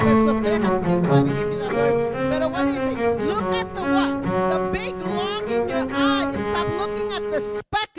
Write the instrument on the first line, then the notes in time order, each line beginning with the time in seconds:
double bass
0.00 A3
0.41 G#3
0.62 F#3
0.84 F3
1.07 C#3
1.27 G#3
1.71 A#3
2.13 C4
2.54 C#4
2.74 C4
2.96 A#3
3.17 G#3
3.38 F#3
3.81 C#4
4.24 F#3
5.08 G#3
5.47 A#3
5.68 C4
5.91 C#4
6.34 G#3